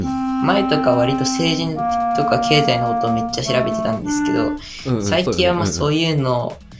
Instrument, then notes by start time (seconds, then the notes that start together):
clarinet
0.00 C4
1.72 A#3
3.42 A3
4.02 D4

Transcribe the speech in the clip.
うん前とか割と政治とか経済のことをめっちゃ調べてたんですけど、うんうん最近はまあうそういうのを